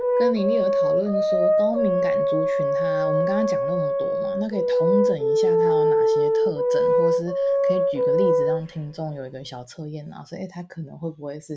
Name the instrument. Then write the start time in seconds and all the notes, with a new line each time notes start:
horn
0.00 B4
0.35 C#5
1.05 D#5
1.74 C#5
4.51 B4
5.18 A4
6.55 B4
7.26 C#5
7.95 B4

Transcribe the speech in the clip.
跟林立有讨论说，高敏感族群它，我们刚刚讲那么多嘛，那可以统整一下它有哪些特征，或是可以举个例子让听众有一个小测验，然后说，哎，它可能会不会是？